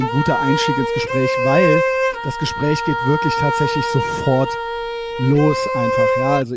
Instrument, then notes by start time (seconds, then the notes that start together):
violin
0.00 A#4
1.07 C5
2.13 A#4
5.37 C5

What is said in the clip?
ein guter Einstieg ins Gespräch, weil das Gespräch geht wirklich tatsächlich sofort los einfach. Ja, also